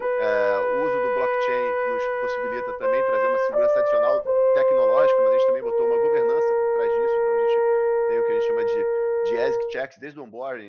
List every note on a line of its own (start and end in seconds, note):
0.00 2.81 B4
2.81 3.52 C5
3.53 4.23 D5
4.25 5.62 C5
5.62 9.85 A#4